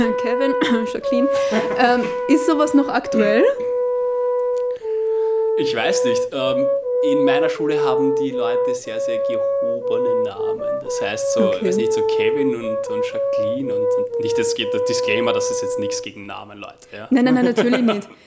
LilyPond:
\new Staff \with { instrumentName = "horn" } { \time 4/4 \tempo 4 = 119 b'2 cis''4 b'4~ | b'2 cis''4 b'4~ | b'4. a'2 b'8~ | b'8 cis''4 b'4. a'4~ |
a'8 b'4 cis''2 b'8~ | b'8 a'8 d''8 b'8 cis''4 a'4~ | a'4 cis''8 b'8 cis''4 b'4 | ais'4 b'2. | }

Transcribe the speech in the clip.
Kevin, Jacqueline. Ähm, ist sowas noch aktuell? Ich weiß nicht. Ähm, in meiner Schule haben die Leute sehr, sehr gehobene Namen. Das heißt so, okay. weiß nicht, so Kevin und, und Jacqueline und, und nicht, das geht der Disclaimer, das ist jetzt nichts gegen Namen, Leute. Ja? Nein, nein, nein, natürlich nicht.